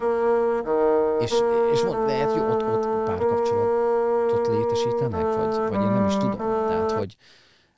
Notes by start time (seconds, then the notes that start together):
0.00 A#3
0.64 D#3
1.29 A#3
1.91 A3
3.18 A#3
5.12 A3
5.71 G3
6.38 A3